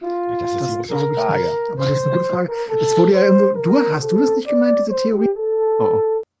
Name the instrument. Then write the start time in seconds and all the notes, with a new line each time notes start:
horn
0.01 F4
0.88 A#4
1.77 C5
2.47 A#4
2.68 A4
3.13 C5
3.55 A#4
4.00 A4
4.45 D5
4.89 C5
5.13 G4
5.35 A4